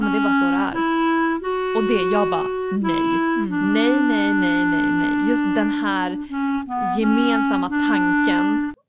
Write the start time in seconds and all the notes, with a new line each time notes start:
0.00 C#4
0.72 E4
1.40 F#4
2.81 E4
3.48 D4
6.28 C#4
6.65 B3
6.99 C#4
7.67 D4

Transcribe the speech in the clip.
men det är bara så det är. Och det, jag bara nej. Mm. Nej, nej, nej, nej, nej. Just den här gemensamma tanken